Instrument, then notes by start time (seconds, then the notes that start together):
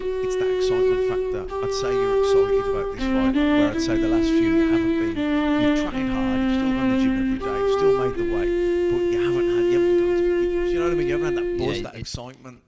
viola
0.00 F#4
1.49 G4
2.98 C4
3.34 D4
3.73 E4
5.15 D4
5.92 C4
7.40 G4
8.15 F4